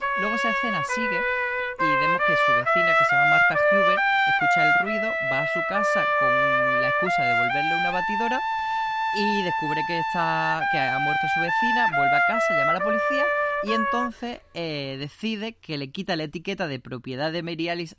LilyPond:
\new Staff \with { instrumentName = "trumpet" } { \time 4/4 \tempo 4 = 136 cis''2 b'2 | c''4 d''4 e''4 f''4 | d''4 g''4 f''4 e''4~ | e''4 d''2. |
f''4 g''4 a''2~ | a''1 | g''2 a''4 f''4 | e''4 d''2 cis''4 | }